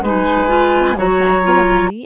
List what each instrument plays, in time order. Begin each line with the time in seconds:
0.00 bassoon G#3, clarinet D#4, oboe B4, flute G#5
0.47 clarinet F4
0.96 bassoon F#3, clarinet F#4, oboe C#5, flute A#5
1.43 clarinet F4